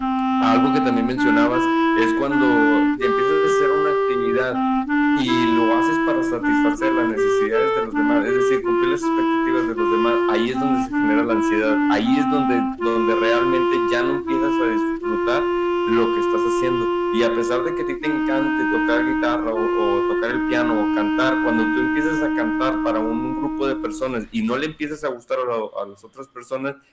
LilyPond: \new Staff \with { instrumentName = "clarinet" } { \time 4/4 \tempo 4 = 80 c'4. d'8 e'4 d'4 | g'2 c'8 d'8 e'4~ | e'8 d'8 e'8 g'8 a'8 d'8 g'8 f'8 | e'4 f'4 c'8 d'8 e'8 d'8 |
c'4 f'2 e'4 | f'1 | dis'2 f'4 dis'4~ | dis'1 | }